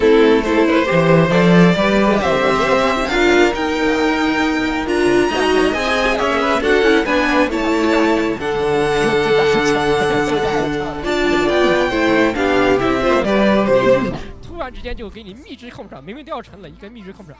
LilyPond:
<<
  \new Staff \with { instrumentName = "violin" } { \time 4/4 \tempo 4 = 136 a'4 c''2 d''4~ | d''4 e''2 f''4 | g''2. ais''4~ | ais''4 gis''4 e''4 fis''4 |
gis''4 a''2 fis''4~ | fis''1~ | fis''4 a''4 g''2 | f''4 e''4 d''4 c''4 | }
  \new Staff \with { instrumentName = "violin" } { \time 4/4 e'4 a'8 b'8 c''2 | b'4 c''2 ais'4~ | ais'1 | dis''2 cis''8 b'8 a'4 |
b'4 cis''2 a'4~ | a'1~ | a'4 d''2 c''4 | g'4. c''8 b'4 c''4 | }
  \new Staff \with { instrumentName = "viola" } { \time 4/4 c'4 e'4 g'4 a'4 | g'2. f'4 | dis'2. f'4 | fis'4 gis'2 fis'8 e'8 |
d'4 e'2 d'4~ | d'1~ | d'4 f'2 e'4 | d'4 e'8 f'8 g'2 | }
  \new Staff \with { instrumentName = "cello" } { \time 4/4 a2 e4 f4 | g4 c'2 d'4 | dis'2. d'4 | dis'4 c'4 cis'4 d'8 cis'8 |
b4 a2 d4~ | d1~ | d4 d'4 b4 a4 | b4 c'4 g4 c4 | }
>>